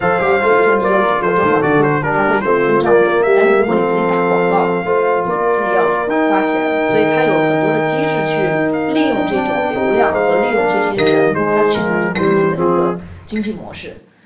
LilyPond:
<<
  \new Staff \with { instrumentName = "trumpet" } { \time 4/4 \tempo 4 = 148 f''2 d''4 c''4 | d''8 c''8 ais'4 c''4 d''4 | e''4 f''2.~ | f''4 d''2 g''4~ |
g''1~ | g''4. f''8 g''2~ | g''4 f''2 dis''4 | c''4 ais'4 c''4 gis'4 | }
  \new Staff \with { instrumentName = "horn" } { \time 4/4 c''2~ c''8 ais'8 a'4~ | a'4 g'4 f'2 | g'4 a'2. | c''4 ais'2.~ |
ais'1~ | ais'2. d''4 | g'4 c''4 ais'8 gis'8 g'4 | dis'4 f'4 g'4 f'4 | }
  \new Staff \with { instrumentName = "trombone" } { \time 4/4 a'8 g'8 f'2. | fis'4 d'4 c'4 ais4~ | ais4 c'2. | f'2. dis'4~ |
dis'1~ | dis'2. d'4 | dis'2 d'4 ais4 | gis2 g4 c'4 | }
  \new Staff \with { instrumentName = "tuba" } { \time 4/4 f8 g8 a4 ais4 f8 dis8 | d4 g4 a4 ais4 | g4 f2. | a4 ais2 dis'4~ |
dis'4 dis2.~ | dis4 dis'4. d'8 c'8 b8 | c'8 ais8 gis4 ais4 dis4 | gis4 f4 e4 f4 | }
>>